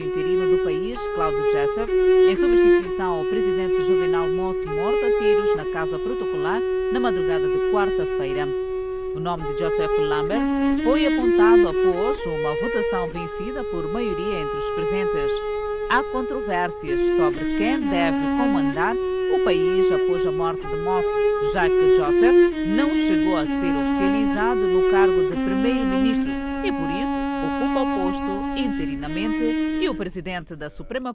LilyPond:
\new Staff \with { instrumentName = "viola" } { \time 4/4 \tempo 4 = 64 fis'4 gis'4 fis'8 f'8 fis'4~ | fis'4 gis'4 fis'2~ | fis'2 gis'4 cis'8 dis'8 | f'8 fis'16 gis'16 ais'4 gis'2~ |
gis'2 f'8 dis'8 cis'4 | fis'2 gis'4 fis'8 f'8 | dis'4 cis'4 fis'4 c'4 | cis'2. dis'4 | }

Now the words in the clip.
interino do país, Cláudio Joseph, em substituição ao presidente Jovenal Moço morto a tiros na casa protocolar na madrugada de quarta-feira. O nome de Joseph Lambert foi apontado após uma votação vencida por maioria entre os presentes. Há controvérsias sobre quem deve comandar o país após a morte de Moss, já que Joseph não chegou a ser oficializado no cargo de primeiro-ministro e, por isso, ocupa o posto interinamente e o presidente da Suprema